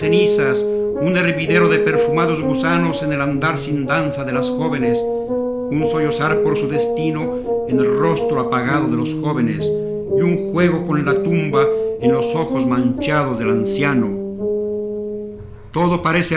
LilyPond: \new Staff \with { instrumentName = "tuba" } { \time 4/4 \tempo 4 = 125 gis2 cis'4 gis4 | ais4 c'4 cis'4 cis4 | cis'4 b4 ais4 b4 | ais4 gis4 ais4 b8 ais8 |
gis4 ais4 dis2 | gis4 g4 f4 g4 | a4 ais4 c'4 cis'4 | g2 gis2 | }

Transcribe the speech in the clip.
cenizas, un hervidero de perfumados gusanos en el andar sin danza de las jóvenes, un sollozar por su destino en el rostro apagado de los jóvenes, y un juego con la tumba en los ojos manchados del anciano. Todo parece